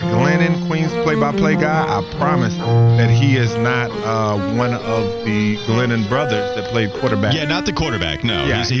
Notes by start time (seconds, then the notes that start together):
0.01 F3
0.87 A#3
1.09 A3
1.31 G3
1.52 F3
1.74 D#3
2.18 F3
2.63 A#2
3.46 A#3
3.93 G#3
4.35 C#4
4.55 B3
4.83 A#3
5.24 G#3
5.67 F#3
6.08 B3
6.97 C4
7.39 D4
7.81 E4
8.26 F4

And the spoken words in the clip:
Glennon, Queens play by play guy. I promise that he is not uh, one of the Glennon brothers that played quarterback. Yeah, not the quarterback. No, yeah, he's, he's,